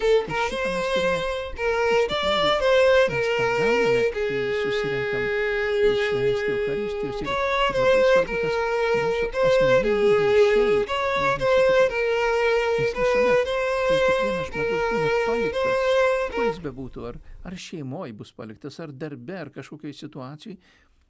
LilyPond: \new Staff \with { instrumentName = "violin" } { \time 4/4 \tempo 4 = 116 a'8 ais'8 c''2 ais'4 | d''4 c''4 ais'2 | gis'1~ | gis'2 cis''4 c''4 |
ais'2 c''4 gis'4~ | gis'4 cis''4 c''4 ais'4~ | ais'4 b'4 c''2 | ais'2 c''4. ais'8 | }